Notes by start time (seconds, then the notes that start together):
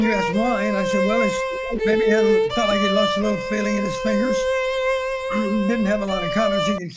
0.00 A#4
0.33 C5
1.79 A4
2.50 D5
3.21 C5
6.07 D5